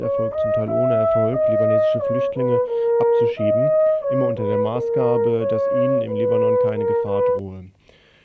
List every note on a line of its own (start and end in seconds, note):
0.00 0.32 C#5
0.32 0.65 D#5
0.67 1.33 E5
1.33 1.99 D#5
1.99 2.33 C#5
2.35 2.67 B4
2.67 3.35 A#4
3.37 4.01 D#5
4.01 4.35 C#5
4.36 4.70 B4
4.72 5.38 A#4
5.38 6.06 C#5
6.07 6.74 B4
6.74 7.06 A#4
7.06 7.39 B4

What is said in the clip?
Erfolg, zum Teil ohne Erfolg, libanesische Flüchtlinge abzuschieben, immer unter der Maßgabe, dass ihnen im Libanon keine Gefahr drohe.